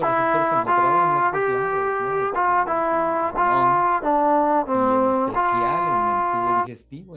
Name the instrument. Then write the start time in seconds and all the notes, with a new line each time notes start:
trombone
0.02 E4
0.67 F4
1.33 G4
2.35 F4
2.66 E4
3.36 F4
4.02 D4
4.66 C4
5.35 F4